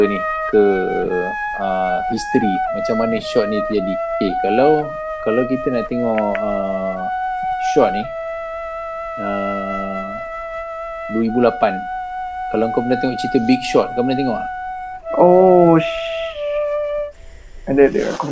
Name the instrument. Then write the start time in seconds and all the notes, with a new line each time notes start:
flute
0.00 D#5
0.52 F#5
1.09 G#5
1.60 F#5
2.16 G#5
2.42 F#5
2.66 E5
3.20 D#5
3.75 E5
4.28 F#5
4.81 D#5
5.90 E5
6.96 F#5
8.02 E5
11.25 F#5
15.01 E5
16.33 D5